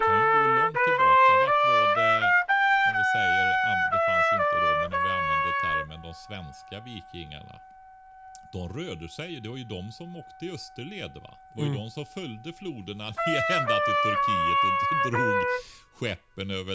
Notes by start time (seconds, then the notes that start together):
0.00 A4
0.75 B4
0.98 C5
1.46 D5
1.95 E5
2.20 F5
2.48 G5
2.93 F#5
3.91 E5
4.38 D5
4.91 C#5
5.87 F#5
13.17 E5
13.66 D5
14.14 C#5
15.13 B4